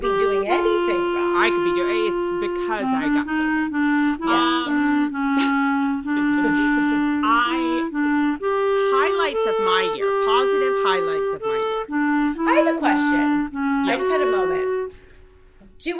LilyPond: \new Staff \with { instrumentName = "clarinet" } { \time 4/4 \tempo 4 = 129 g'4 f'2.~ | f'2 c'8 d'8 dis'4 | d'4 e'4 d'4 cis'4~ | cis'4 d'2. |
e'4 d'4 g'2 | a'4. g'2~ g'8~ | g'8 a'4 d'4 e'4 d'8~ | d'4 cis'4 fis'2 | }